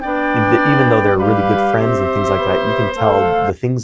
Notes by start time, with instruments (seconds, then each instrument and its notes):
0.00 bassoon B3, clarinet D4, oboe D5, flute G5
1.16 bassoon G3, clarinet G4, oboe B4, flute F5
1.75 bassoon C4, oboe C5, flute E5
2.36 bassoon B3
2.94 bassoon A3, clarinet A4, flute F5